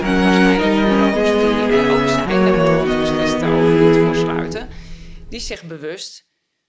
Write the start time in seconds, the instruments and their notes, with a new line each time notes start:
0.00 cello F#3, viola C#4, violin A#4 F#5
0.57 cello G3, viola D#4, violin D#5
0.88 viola C#4
1.13 cello G#3, viola B3, violin G#4
1.70 cello C#3, violin E5
2.25 cello F#3, viola A#3, violin F#4 C#5
2.56 cello E3
2.84 cello D#3, viola B3, violin D#5
3.40 cello E3, violin E4 G#4